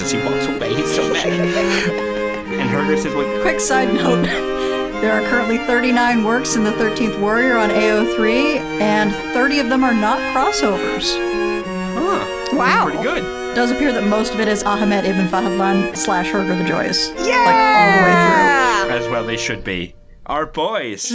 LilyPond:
<<
  \new Staff \with { instrumentName = "violin" } { \time 4/4 \tempo 4 = 98 f''4 dis''4 cis''4 c''4 | ais'4 c''4 d''4 dis''4 | f''2 dis''2 | f''4 d''4 g''2 |
gis''4 f''8 fis''8 gis''4 ais''4~ | ais''4 fis''2. | gis''4 ais''8 gis''8 g''2 | f''4 dis''4 d''2 | }
  \new Staff \with { instrumentName = "violin" } { \time 4/4 gis'4 g'4 gis'2 | ais'4 gis'2 g'4 | c''4 ais'2. | c''4 ais'2. |
c''4 gis'4 cis''2~ | cis''4 dis''2.~ | dis''4 d''4 ais'2 | c''4 ais'8 a'8 ais'2 | }
  \new Staff \with { instrumentName = "viola" } { \time 4/4 c'4 ais4 f'4 dis'4~ | dis'2 f'4 dis'4~ | dis'4 d'4 g'2 | f'2 dis'2~ |
dis'4 cis'8 dis'8 f'4 fis'4~ | fis'1 | f'8 dis'8 f'4 dis'2 | c'4 f'2. | }
  \new Staff \with { instrumentName = "cello" } { \time 4/4 cis4 dis4 f8 g8 gis4 | g4 gis4 g8 f8 c'4 | gis4 ais4 dis2 | a4 ais4 dis4 dis'4 |
c'4 cis'8 c'8 ais8 gis8 fis8 gis8 | ais8 fis8 b2.~ | b4 ais4 dis'2 | a4 f4 ais2 | }
>>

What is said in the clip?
as he walks away. He's so mad. and Herger says, Well, Quick side note there are currently 39 works in the 13th Warrior on AO3, and 30 of them are not crossovers. huh. Wow. That's pretty good. It does appear that most of it is Ahmed ibn Fadlan slash Herger the Joyous. Yeah. Like all the way through. As well, they should be. Our boys.